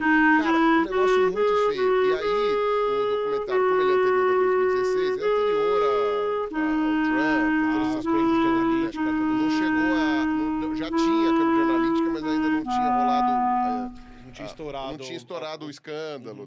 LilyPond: \new Staff \with { instrumentName = "clarinet" } { \time 4/4 \tempo 4 = 138 dis'4 e'4 fis'4 gis'4 | fis'4 gis'2. | fis'1 | gis'2. dis'4~ |
dis'2~ dis'8 e'4.~ | e'8 dis'2.~ dis'8~ | dis'4 e'2. | dis'4 b2. | }